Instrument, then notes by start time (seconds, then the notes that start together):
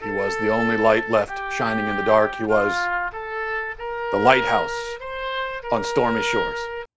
oboe
0.00 A4
1.27 G4
2.48 F4
3.12 A4
3.78 A#4
4.99 C5
5.62 A#4